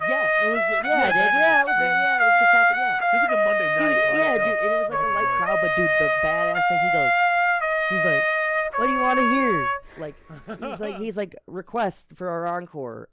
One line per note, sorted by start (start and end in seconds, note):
0.00 0.54 D#5
0.54 0.82 E5
0.84 1.09 F#5
1.09 1.63 G#5
1.66 2.19 F#5
2.19 2.73 F5
2.73 3.00 F#5
3.00 3.28 F5
3.28 4.91 D#5
4.91 5.45 C#5
5.45 6.54 D#5
6.54 7.60 F5
7.60 8.70 D#5
8.73 9.82 C#5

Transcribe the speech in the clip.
Yes. It was, uh, yeah, yeah, I did. Yeah, I was there. Yeah, it was just happened. Yeah. It was like a Monday night. Dude, so yeah, dude, and it was like I a was light annoyed. crowd, but dude, the badass thing he goes, he's like, "What do you want to hear?" Like he's like he's like request for our encore,